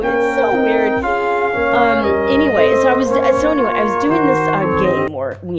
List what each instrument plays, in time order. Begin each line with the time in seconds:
0.00 tuba A#3, trombone C#4, horn A#4, trumpet G5
0.51 tuba C4, trombone D#4
1.01 tuba C#4, trombone F4, horn G#4, trumpet F5
1.51 tuba A#3, trombone C#4, horn C#5
2.01 tuba G3, horn A#4, trumpet D#5
2.54 tuba A3, trombone C4, horn C5
3.05 tuba A#3, trombone C#4, trumpet C#5
3.56 trombone F4, horn A#4
4.07 tuba D#3, trombone F#4, trumpet C5
4.59 trombone C4, horn A4, trumpet C#5
4.83 horn G4, trumpet D#5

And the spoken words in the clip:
It's so weird. Um, anyway, so I was so anyway, I was doing this uh, game, or you